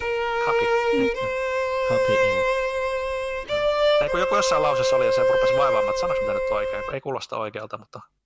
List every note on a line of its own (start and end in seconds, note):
0.00 1.14 A#4
1.14 3.45 C5
3.48 4.06 D5
4.06 6.92 C5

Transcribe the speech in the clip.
Copy. Mm. Niin. No. Copying. Joo. Ei, kun joku jossain lauseessa oli ja se rupesi vaivaamaan, että sanoiko mitä nyt oikein, kun ei kuulosta oikealta, mutta...